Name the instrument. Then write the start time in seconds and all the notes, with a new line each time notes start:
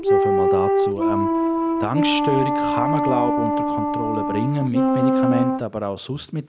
saxophone
0.00 G4
0.93 E4
1.88 D4
4.68 C4